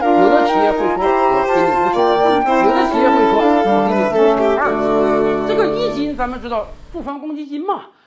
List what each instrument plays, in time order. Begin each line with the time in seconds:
0.00 bassoon D4, saxophone F4, violin A#4, flute F5
0.47 saxophone D#4, bassoon D#4, flute G5
0.75 saxophone F4, flute G#5
0.96 bassoon E4, saxophone G4, violin C5, flute A#5
1.47 bassoon F4, flute A5
1.69 saxophone F4
1.93 bassoon A#3, violin D5, flute G5
2.21 saxophone E4
2.30 saxophone D4
2.44 bassoon C4, saxophone E4, violin C5
2.66 violin A#4
2.88 bassoon C#4, violin A4, flute A5
3.40 bassoon D4, flute F5
3.64 bassoon G3, saxophone D4
3.88 violin B4, flute E5
4.09 bassoon A3, saxophone C#4, violin A4
4.38 violin G4
4.59 bassoon D3, saxophone A3, violin F#4, flute D5